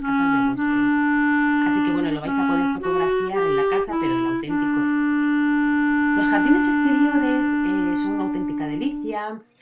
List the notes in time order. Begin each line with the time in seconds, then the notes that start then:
0.00 C#4
0.55 D4
2.23 C#4
2.80 F#4
3.32 G4
3.87 E4
4.46 D4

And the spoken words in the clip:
casas de huéspedes. Así que bueno, lo vais a poder fotografiar en la casa, pero el auténtico es este. Los jardines exteriores eh, son una auténtica delicia,